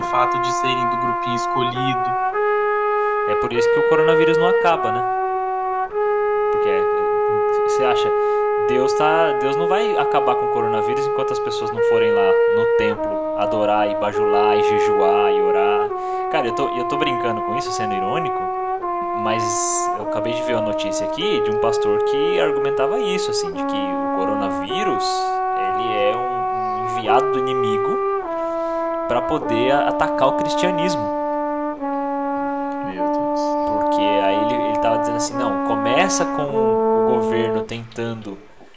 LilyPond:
\new Staff \with { instrumentName = "trombone" } { \time 4/4 \tempo 4 = 51 f'4. fis'8 gis'4 ais'4 | fis'4 gis'2.~ | gis'2 ais'4 dis'4 | gis'4. fis'8 f'4 fis'4 |
f'4 dis'4 gis'2 | cis'4 fis'2 g'4 | e'4 d'2 cis'4 | d'2 cis'4 a4 | }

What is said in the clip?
o fato de serem do grupinho escolhido. É por isso que o coronavírus não acaba, né? Porque é, você acha, Deus tá, Deus não vai acabar com o coronavírus enquanto as pessoas não forem lá no templo adorar e bajular e jejuar e orar. Cara, eu tô, eu tô brincando com isso, sendo irônico, mas eu acabei de ver uma notícia aqui de um pastor que argumentava isso, assim, de que o coronavírus ele é um, um enviado do inimigo para poder atacar o cristianismo. Meu Deus. Porque aí ele, ele tava dizendo assim, não, começa com o governo tentando